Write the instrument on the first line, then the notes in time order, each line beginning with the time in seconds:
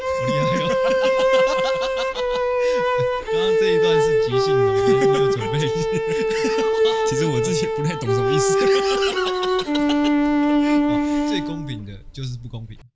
violin
0.00 C5
2.15 B4
3.26 A4
4.31 G4
5.39 A4
8.05 G4
9.13 F#4
9.64 D4